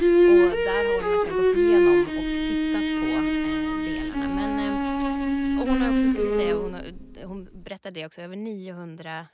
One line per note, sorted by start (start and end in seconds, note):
0.00 0.51 F4
0.51 1.01 A#4
1.01 1.27 G#4
1.30 1.54 F#4
1.54 2.05 F4
2.06 4.11 D#4
4.13 5.65 C#4
5.65 6.15 C4
6.15 6.66 G#3